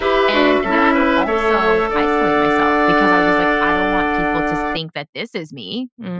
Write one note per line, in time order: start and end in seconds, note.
0.00 0.31 E4
0.00 0.31 G4
0.00 0.62 B4
0.00 1.90 E5
0.31 0.63 D4
0.31 0.63 F#4
0.63 1.26 C#4
0.63 1.26 E4
0.63 0.94 A4
0.94 1.26 B4
1.26 1.90 A3
1.26 4.77 A4
1.26 1.89 C#5
1.89 4.77 D4
1.89 4.77 D5
1.89 4.77 F#5